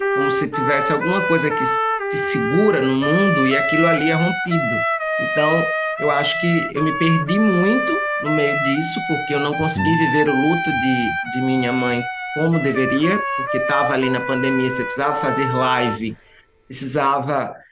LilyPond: \new Staff \with { instrumentName = "trumpet" } { \time 4/4 \tempo 4 = 120 g'4 a'4 b'4 a'4 | g'2 d''4 e''4 | fis''4 e''4 dis''2 | e''4. cis''4 d''4.~ |
d''8 e''4 fis''4. g''8 a''8~ | a''8 g''2 fis''4.~ | fis''4 e''8 d''8 cis''4 d''4 | b'2 a'2 | }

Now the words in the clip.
como se tivesse alguma coisa que te segura no mundo e aquilo ali é rompido. Então, eu acho que eu me perdi muito no meio disso, porque eu não consegui viver o luto de, de minha mãe como deveria, porque estava ali na pandemia, você precisava fazer live, precisava